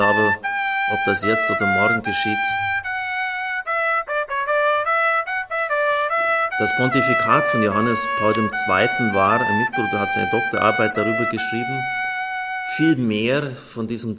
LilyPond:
\new Staff \with { instrumentName = "trumpet" } { \time 4/4 \tempo 4 = 148 a''4 g''2 e''4 | f''4 g''2 fis''4~ | fis''4 e''4 d''8 cis''8 d''4 | e''4 fis''8 e''8 d''4 e''4 |
fis''4 e''4 d''4 cis''4~ | cis''4 fis''4. g''8 a''4 | g''2 fis''4 e''4 | fis''1 | }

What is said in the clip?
aber ob das jetzt oder morgen geschieht. Das Pontifikat von Johannes Paul II. war, ein Mitbruder hat seine Doktorarbeit darüber geschrieben, viel mehr von diesem